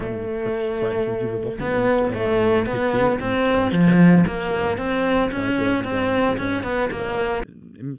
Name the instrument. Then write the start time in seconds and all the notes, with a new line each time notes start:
cello
0.00 A3
1.60 B3
2.14 A3
2.66 B3
3.20 C4
3.71 F3
4.26 A#3
4.77 C4
5.31 C#4
5.84 C4
6.37 C#4
6.63 B3
6.90 A#3